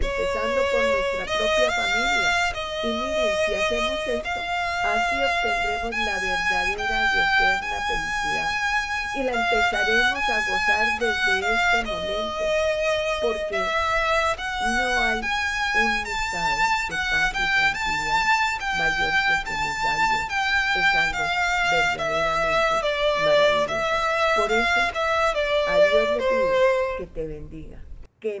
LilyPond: \new Staff \with { instrumentName = "violin" } { \time 4/4 \tempo 4 = 71 cis''4. dis''8 f''4 dis''4~ | dis''4 f''2 gis''4 | g''4 gis''2 f''8 fis''8 | gis''4 fis''8 f''8 dis''2 |
e''4 fis''4 gis''4 a''4 | fis''8 g''8 a''4 g''4 a''4 | g''4 f''4 e''4 d''4 | e''4 f''8 e''8 d''4 c''4 | }